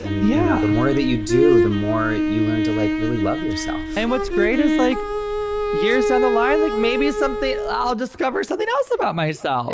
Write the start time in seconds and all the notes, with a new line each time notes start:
0.04 D#4
1.29 F4
1.70 D#4
4.06 G4
4.30 F4
4.51 D#4
4.91 G#4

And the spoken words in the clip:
And yeah. you know, the more that you do, the more you learn to like really love yourself. And what's great is like years down the line, like maybe something I'll discover something else about myself.